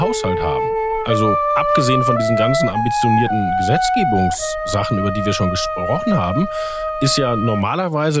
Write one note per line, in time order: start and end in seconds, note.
0.00 1.07 A4
1.07 2.16 D5
2.16 2.70 E5
2.73 3.26 G#5
3.26 4.35 F#5
4.38 7.62 D#5